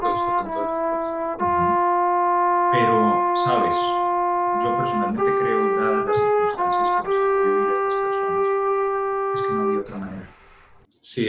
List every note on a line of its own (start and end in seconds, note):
0.00 0.44 F4
0.44 1.38 E4
1.38 5.13 F4
5.17 6.06 G4
6.06 6.53 G#4
6.57 7.04 F4
7.04 9.85 G4